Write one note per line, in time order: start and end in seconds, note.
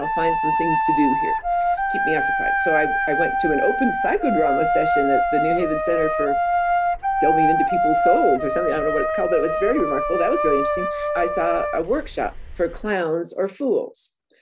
0.00 1.40 A5
1.42 1.75 F5
1.75 4.19 G5
4.19 5.58 F5
5.58 6.25 D#5
6.25 6.95 F5
7.01 7.68 G5
7.68 8.37 F5
8.37 9.74 D#5
9.74 11.83 D5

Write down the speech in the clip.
I'll find some things to do here keep me occupied. So I, I went to an open psychodrama session at the New Haven Center for delving into people's souls or something. I don't know what it's called, but it was very remarkable. That was really interesting. I saw a workshop for clowns or fools.